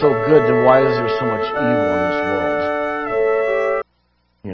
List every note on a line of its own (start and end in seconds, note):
0.00 1.51 A3
0.00 3.45 A4
0.00 1.50 C#5
0.00 1.54 E5
1.53 3.09 D4
1.53 3.07 D5
1.53 3.05 F#5
3.05 3.82 A3
3.05 3.82 C#5
3.05 3.82 E5
3.46 3.82 G4